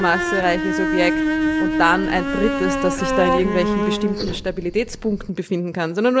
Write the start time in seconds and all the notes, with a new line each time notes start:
0.00 F4
0.43 D#4
2.14 C#4
2.98 C4
3.41 G#3